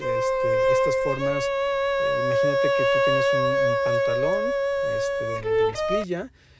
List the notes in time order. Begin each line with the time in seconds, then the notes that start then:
0.00 C5
1.18 C#5
5.42 A4
5.74 D#5